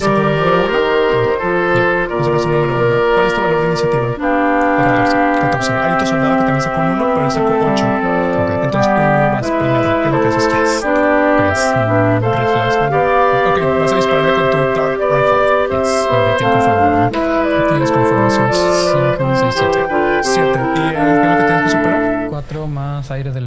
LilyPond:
<<
  \new Staff \with { instrumentName = "flute" } { \time 4/4 \tempo 4 = 86 d''4 c''2 d''4~ | d''2 f''2 | e''2.~ e''8 d''8~ | d''4. e''4 c''4 d''8~ |
d''8 e''4 f''2 e''8~ | e''4. d''4 e''4 f''8~ | f''8 e''8 d''8 c''4 d''4 c''8 | g''2 f''4 e''4 | }
  \new Staff \with { instrumentName = "oboe" } { \time 4/4 ais'2 a'4 ais'4~ | ais'2 g'2~ | g'2~ g'8 a'4.~ | a'8 g'4 b'4 a'4 g'8~ |
g'4. c''4 d''4 c''8~ | c''4. d''4 c''4.~ | c''8 b'4 a'4. b'8 c''8~ | c''8 b'8 c''8 ais'8 a'2 | }
  \new Staff \with { instrumentName = "clarinet" } { \time 4/4 g'2 f'2~ | f'2 d'2 | c'1~ | c'8 b4 e'2 d'8~ |
d'8 c'8 d'8 a'4 g'4.~ | g'2.~ g'8 c'8 | d'8 e'2 f'4 c'8 | g'8 f'8 g'8 e'8 d'2 | }
  \new Staff \with { instrumentName = "bassoon" } { \time 4/4 g8 f8 dis4 f4 ais,4 | ais2 b2 | c'2 b8 a8 g8 f8~ | f8 g4 gis4 a4 b8~ |
b8 c'8 b8 a4 b4 c'8~ | c'4. b4 c'8 b8 a8~ | a8 gis4 a8 g8 f4. | e8 d8 c4 d4 a,4 | }
>>